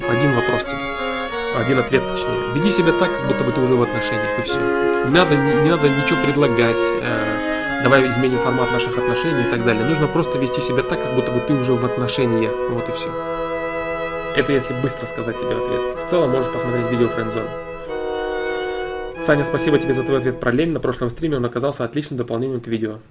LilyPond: <<
  \new Staff \with { instrumentName = "violin" } { \time 4/4 \tempo 4 = 94 cis''8 dis''8 f''4 fis''8 f''8 dis''4 | cis''2 c''4 gis'4 | ais'4 f''4 cis''4 dis''4 | f''4 fis''4 gis''4 fis''4 |
dis''1 | e''1 | dis''4 e''2. | fis''2 gis''2 | }
  \new Staff \with { instrumentName = "oboe" } { \time 4/4 gis'4 cis''2 ais'4~ | ais'2 gis'4 f'4 | g'4 c''4 ais'4 gis'4~ | gis'4 ais'4 b'4 ais'4 |
b'1~ | b'1~ | b'1~ | b'1 | }
  \new Staff \with { instrumentName = "viola" } { \time 4/4 f'8 fis'8 gis'4 ais'4 fis'4 | f'4 dis'2 f'4 | dis'8 cis'8 c'4 f'4 dis'4 | cis'4. fis'4 f'8 fis'4~ |
fis'2 gis'4 a'8 fis'8 | gis'1 | fis'4 gis'2. | fis'2 e'2 | }
  \new Staff \with { instrumentName = "bassoon" } { \time 4/4 cis4 cis'8 c'8 ais8 gis8 fis8 gis8 | ais8 gis8 g8 dis8 gis4 cis'4 | c'8 ais8 a4 ais4 c'4 | cis'4 ais4 b8 cis'8 fis4 |
b4 a4 gis4 b4 | e1 | b4 e2. | dis2 e2 | }
>>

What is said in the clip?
Один вопрос тебе один ответ точнее. Веди себя так, как будто бы ты уже в отношениях, и все. Не надо, не, не надо ничего предлагать, э, давай изменим формат наших отношений и так далее. Нужно просто вести себя так, как будто бы ты уже в отношениях. Вот и все. Это если быстро сказать тебе ответ. В целом можешь посмотреть видео френдзона. Саня, спасибо тебе за твой ответ про лень. На прошлом стриме он оказался отличным дополнением к видео.